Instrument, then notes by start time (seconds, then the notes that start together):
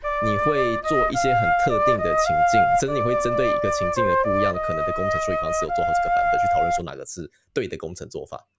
flute
0.02 D5
0.82 D#5
1.13 F5
1.69 D5
1.97 D#5
2.25 F5
2.86 D5
3.96 C5
4.24 D5
4.53 D#5
5.67 F5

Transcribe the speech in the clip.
你会做一些很特定的情境，甚至你会针对一个情境的不一样的可能的工程处理方式，有做好几个版本去讨论说哪个是对的工程做法。